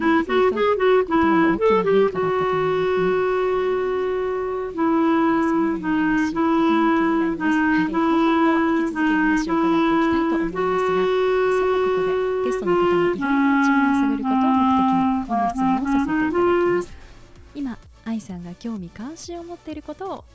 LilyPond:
\new Staff \with { instrumentName = "clarinet" } { \time 4/4 \tempo 4 = 114 e'8 fis'8 gis'8 fis'8 e'4 a'8 g'8 | fis'1~ | fis'4 e'2 dis'4 | e'2 dis'4 e'4~ |
e'4 dis'4 e'2 | fis'1 | f'4 cis'2 c'4~ | c'4 ais8 c'8 cis'8 dis'8 f'4 | }